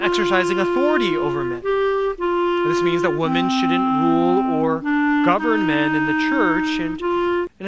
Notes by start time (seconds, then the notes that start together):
0.00 F4
1.61 G4
2.18 F4
3.22 C4
4.81 D4
5.36 D#4
6.99 F4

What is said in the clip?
exercising authority over men. This means that women shouldn't rule or govern men in the church, and, and